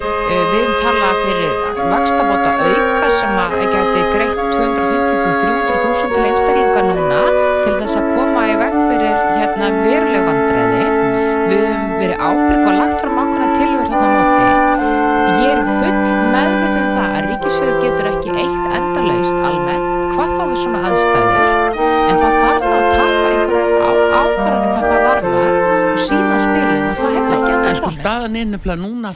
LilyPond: <<
  \new Staff \with { instrumentName = "flute" } { \time 4/4 \tempo 4 = 69 dis''2 f''4 g''4 | gis''4 f''2 fis''4 | d''4 e''4 fis''4 e''4~ | e''2 fis''4 a''4 |
g''4 fis''4 g''2~ | g''4 a''2. | f''4 g''4 f''8 dis''8 d''4 | dis''8 d''8 c''4 ais'4 c''4 | }
  \new Staff \with { instrumentName = "oboe" } { \time 4/4 c''2 cis''2 | dis''4 cis''2. | b'4 a'2.~ | a'1 |
d''4 c''4 b'2 | c''1 | d''4 dis''8 d''8 c''4 ais'4~ | ais'8 g'8 a'4 g'4. f'8 | }
  \new Staff \with { instrumentName = "clarinet" } { \time 4/4 gis'2. ais'4 | gis'2. fis'4~ | fis'4 e'4 d'4 cis'4~ | cis'2 d'4 e'4 |
d'1 | g'4 f'2.~ | f'4 dis'4 f'2 | ais4 f'8 dis'8 d'4 c'4 | }
  \new Staff \with { instrumentName = "bassoon" } { \time 4/4 gis2 cis'4 c'8 ais8 | c'4 cis'4. b8 ais4 | b4 cis'4 d'4 a4~ | a2 d'4 cis'4 |
b4 a4 g2 | e4 f2. | ais8 a8 ais4 a4 ais4 | g8 dis8 f4 g4 a4 | }
>>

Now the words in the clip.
Uh, við höfum talað fyrir vakstabóta auka sem að geti greitt 250-300 þúsund til einstaklinga núna til þess að koma í vekk fyrir hérna, veruleg vandræði. Við höfum verið ábyrg og lagt fram ákveðna tilugur þarna móti. Ég er full meðvituð um það að ríkisjóður getur ekki eitt endalaust almennt, hvað þá við svona aðstæður, en það þarf þá að taka einhverjar ákvarðanir hvað það varðar og sína á spilin og það hefur ekki en ennþá sko komið. staðan er nefnilega núna